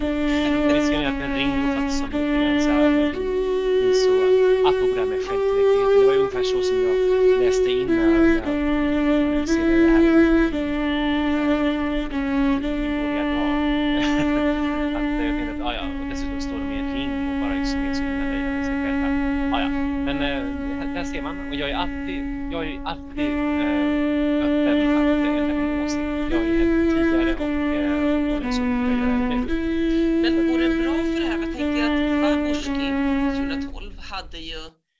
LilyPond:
\new Staff \with { instrumentName = "viola" } { \time 4/4 \tempo 4 = 57 d'4 cis'4 d'4 fis'4~ | fis'4 g'4 fis'4. e'8 | d'4 e'4 d'4. cis'8 | d'2. cis'4~ |
cis'1~ | cis'2 d'2~ | d'4 e'4 d'4 b4 | e'2 d'4 cis'4 | }